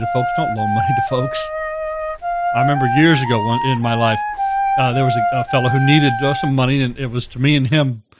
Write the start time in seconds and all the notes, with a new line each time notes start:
0.00 F5
0.56 G5
1.08 D#5
2.21 F5
2.74 G5
2.99 G#5
3.24 A#5
3.81 G#5
4.36 G5
4.91 F5
5.46 G5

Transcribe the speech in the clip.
to folks. Don't loan money to folks. I remember years ago in my life, uh, there was a, a, fellow who needed uh, some money, and it was to me and him.